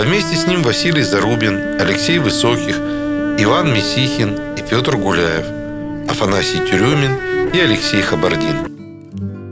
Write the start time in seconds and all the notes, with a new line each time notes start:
0.00 E4
0.54 D4
6.32 F#4
6.93 G4
7.17 F#4
7.49 E4
7.79 D4
8.06 E4